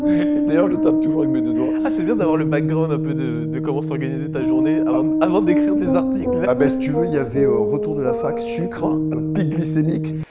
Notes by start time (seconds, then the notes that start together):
0.00 D4
0.73 D#4
2.18 D#3
4.37 D#4
5.46 D4
5.84 C4
6.24 B3
6.57 C4
6.93 A#3
7.33 G#3
8.04 A#3
8.77 D#3